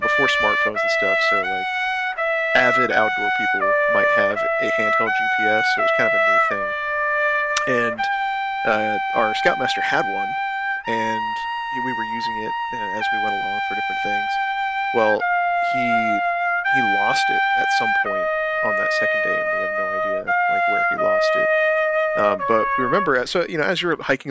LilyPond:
\new Staff \with { instrumentName = "trumpet" } { \time 4/4 \tempo 4 = 83 d''4 e''4 fis''4 e''4 | fis''4 d''4 e''4 fis''4 | e''4 d''2 g''4~ | g''2. ais''4~ |
ais''2 g''2~ | g''4 f''2 g''4~ | g''4 dis''2. | f''4 dis''2 cis''4 | }